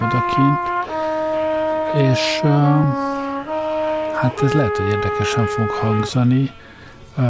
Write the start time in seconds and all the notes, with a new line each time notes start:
0.00 F4
0.87 D#4
2.61 C#4
3.46 D#4
4.37 G#4